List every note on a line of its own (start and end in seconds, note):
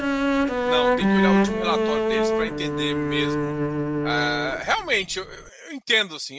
0.00 0.48 C#4
0.48 0.98 B3
1.00 1.46 G3
1.46 2.46 A3
2.49 4.49 D3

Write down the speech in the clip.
não, tem que olhar o último relatório deles para entender mesmo. Uh, realmente, eu, eu, entendo assim.